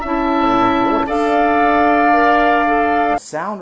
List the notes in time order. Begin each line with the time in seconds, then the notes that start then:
0.00 C#4 E4 E5 A5
1.06 D4 A4 D5 F5
2.12 A#4
2.66 A4